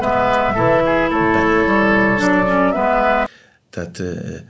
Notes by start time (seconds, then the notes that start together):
0.00 G#3 B3 B4 E5
0.54 E3 E4 A4
0.85 G#4
1.09 A3 A4 C#5
1.66 G3
2.16 F#3 D4 D5
2.46 C#4
2.71 G#3 B3 B4 E5